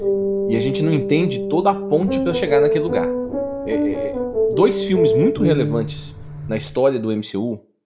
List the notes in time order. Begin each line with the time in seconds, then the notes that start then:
0.00 G3
2.07 C4
2.30 B3
2.47 A3
2.88 B3
3.32 C#4
3.70 D4
3.93 C#4
4.13 B3
4.33 A3
4.53 G3
4.94 A3
5.36 D3